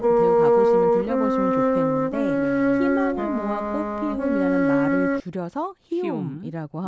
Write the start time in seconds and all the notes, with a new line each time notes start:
0.00 A#3
1.07 C4
2.11 C#4
3.16 G#3
4.16 C#4